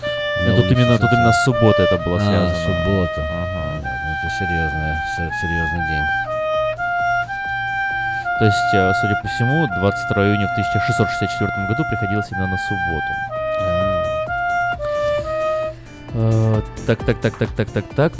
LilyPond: \new Staff \with { instrumentName = "clarinet" } { \time 4/4 \tempo 4 = 122 d''4. dis''8 f''4 d''4 | dis''2.~ dis''8. g''16~ | g''2~ g''8. gis''4 g''16~ | g''8. dis''4 f''4 g''4~ g''16~ |
g''8. f''2 g''4 f''16~ | f''1~ | f''4 g''2 dis''4~ | dis''4 f''4 d''4 dis''4 | }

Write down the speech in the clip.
На тут именно, тут именно с субботы это было А, связано. суббота. Ага. Понятно, это серьезная, се- серьезный день. То есть, э, судя по всему, 22 июня в 1664 году приходилось именно на субботу. А. Э, Так, так, так, так, так, так, так.